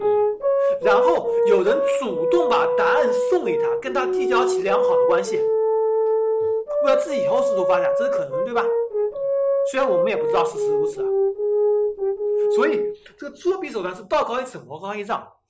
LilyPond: \new Staff \with { instrumentName = "horn" } { \time 4/4 \tempo 4 = 148 gis'4 cis''4 b'4 ais'4 | cis''4 b'2.~ | b'8 ais'4 fis'2 b'8~ | b'4 a'2.~ |
a'8 d''4 cis''2~ cis''8~ | cis''8 c''8 ais'4 gis'8 cis''4. | c''4 ais'4 gis'4 g'4 | gis'4. g'8 gis'2 | }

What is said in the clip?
嗯然后有人主动把答案送给他，跟他递交起良好的关系，为了自己以后仕途发展，这是可能，对吧？虽然我们也不知道事实如此啊。所以这个作弊手段是道高一尺，魔高一丈，